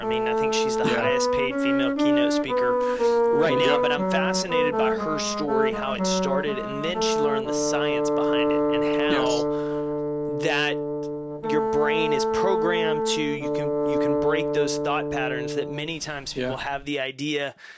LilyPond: \new Staff \with { instrumentName = "bassoon" } { \time 4/4 \tempo 4 = 121 a2 b4 cis'4 | d'4 b4 ais4 b4 | fis4 b8 a8 gis4 a8 gis8 | fis4 gis4 a4 d4~ |
d1~ | d2. a4~ | a2. d4~ | d1 | }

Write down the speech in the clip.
I mean, I think she's the yeah. highest paid female keynote speaker right now, yep. but I'm fascinated by her story, how it started, and then she learned the science behind it and how yes. that your brain is programmed to you can you can break those thought patterns that many times people yeah. have the idea